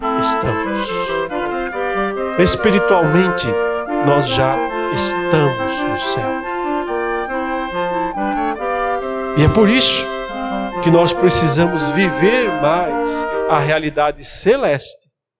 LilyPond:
<<
  \new Staff \with { instrumentName = "flute" } { \time 4/4 \tempo 4 = 140 a'4 c''2 f''4~ | f''4 dis''4 d''4 c''4 | d''4 f''4 g''4 a''4~ | a''4 g''2 a''4 |
g''2 a''4 g''4 | f''4 e''2. | f''4 a''4 f''4 g''4~ | g''4 f''4. dis''4. | }
  \new Staff \with { instrumentName = "oboe" } { \time 4/4 e'4 a'8 b'8 c''4 b'8 c''8 | d''4 c''4 f'2~ | f'4 a'4 c''2~ | c''1 |
d''4 c''2 b'8 cis''8 | d''4 c''2.~ | c''2 d''4 ais'4 | c''2 ais'2 | }
  \new Staff \with { instrumentName = "clarinet" } { \time 4/4 c'4 e'4 a'8 g'8 f'4 | g'4. a'8 ais'4 a'4 | ais'4 f'4 e'4 f'4~ | f'4 e'8 f'8 g'8 e'8 f'4~ |
f'4 e'4 f'8 e'8 d'4 | g'1 | c'4 f'2 dis'4~ | dis'2 d'4 g'4 | }
  \new Staff \with { instrumentName = "bassoon" } { \time 4/4 a4. g8 f8 e8 d'16 d16 c'8 | b8 g8 c'4 ais4 f4 | ais4 d'4 c'8 ais8 a8 g8 | f4 c'8 d'8 e'8 c'8 f'8 d'8 |
ais4 c'4 f4 g8 a8 | b4 c'2. | gis8 g8 f4 ais4 dis'8 d'8 | c'8 ais8 gis4 ais4 dis4 | }
>>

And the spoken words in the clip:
estamos. Espiritualmente, nós já estamos no céu. E é por isso que nós precisamos viver mais a realidade celeste